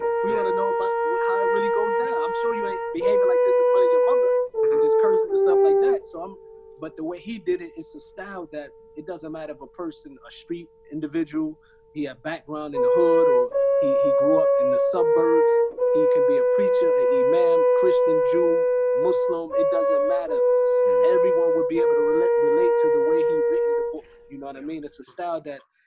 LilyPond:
\new Staff \with { instrumentName = "horn" } { \time 4/4 \tempo 4 = 80 ais'1 | b'2 a'4 g'4 | a'1~ | a'1~ |
a'4 b'4 cis''2 | ais'4 b'2.~ | b'2 cis''4 b'4~ | b'4 ais'2. | }